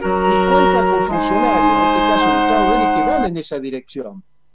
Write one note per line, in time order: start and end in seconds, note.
0.00 1.07 F#3
0.00 1.09 F#4
0.00 1.09 A#4
0.00 1.10 A#5
1.07 3.25 G#3
1.07 3.27 D#4
1.07 3.27 C5
1.07 2.19 G#5
2.19 3.27 F#5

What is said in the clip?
Y cuenta con funcionarios, en este caso Gustavo Vélez, que van en esa dirección.